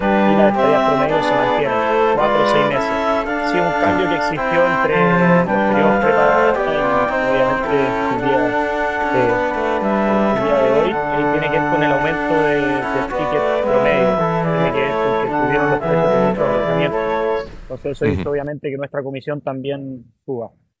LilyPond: <<
  \new Staff \with { instrumentName = "clarinet" } { \time 4/4 \tempo 4 = 110 b'4 e''4 d''4 c''4 | d''4 e''4 f''2 | g''4 a''4 g''8 f''4. | g''2. fis''4~ |
fis''2 e''2 | fis''1 | d''4 e''4. d''8 cis''4 | fis''4 e''4 d''4 cis''4 | }
  \new Staff \with { instrumentName = "flute" } { \time 4/4 g'2 gis'4 a'4 | b'4 a'2. | c''2 b'4 c''4 | d''4 c''4 a'2~ |
a'4 b'2 a'4~ | a'1 | b'2 a'8 gis'8 a'4~ | a'4 gis'8 a'8 b'8 gis'8 a'4 | }
  \new Staff \with { instrumentName = "trombone" } { \time 4/4 d'4 c'4 d'4 e'4 | f'4 e'4 d'2 | e'4 f'8 e'8 d'4 a'4 | g'8 f'8 dis'4 e'4 d'4~ |
d'2. cis'4 | d'2.~ d'8 e'8 | fis'4 b4 e'2 | d'8 cis'8 b4 e'2 | }
  \new Staff \with { instrumentName = "cello" } { \time 4/4 g4 c'4 b4 a4 | gis4 cis'4 d'2 | c'4 f4 g4 a4 | b4 c'4 cis'4 d'4~ |
d'8 cis'8 b8 a8 g4 a4 | d2 d'4. cis'8 | b8 a8 gis8 fis8 e4 a4 | d4 e8 fis8 gis8 e8 a4 | }
>>